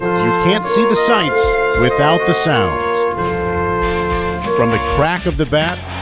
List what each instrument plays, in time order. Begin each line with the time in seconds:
0.00 tuba F3, trombone F4, horn A4, trumpet C5
0.63 tuba A#3, horn A#4, trumpet C#5
0.94 trumpet D#5
1.24 tuba A3, horn C5, trumpet F5
1.89 trumpet D#5
2.18 trombone F#4
2.50 tuba A#3, trombone F4, horn A#4, trumpet C#5
3.14 tuba F3, horn A4, trumpet C5
4.44 tuba A#3, horn A#4, trumpet C#5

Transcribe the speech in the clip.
You can't see the sights without the sounds. From the crack of the bat